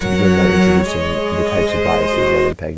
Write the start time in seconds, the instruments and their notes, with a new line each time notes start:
0.00 cello F#3, viola A#4, violin C#5 F#5
0.84 cello G#3, viola G#4, violin D#5
1.67 violin C5
2.12 viola F#4